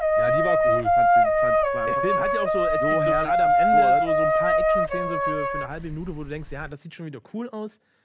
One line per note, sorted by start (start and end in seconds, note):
0.00 0.81 D#5
0.83 1.24 F5
1.24 1.63 D#5
1.63 2.44 C#5
2.44 3.25 D#5
3.27 4.05 F5
4.05 4.86 D#5
4.89 5.70 C#5